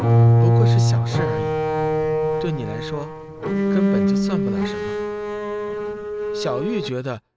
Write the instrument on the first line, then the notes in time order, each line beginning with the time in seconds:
double bass
0.00 A#2
1.13 D#3
3.46 G3
4.60 G#3